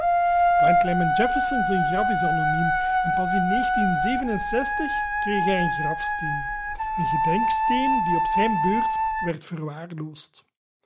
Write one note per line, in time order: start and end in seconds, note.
0.00 0.83 F5
0.83 4.21 F#5
4.22 6.76 G#5
6.77 9.31 A5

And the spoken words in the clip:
Blind Lemon Jefferson zijn graf is anoniem en pas in 1967 kreeg hij een grafsteen. Een gedenksteen die op zijn beurt werd verwaarloosd.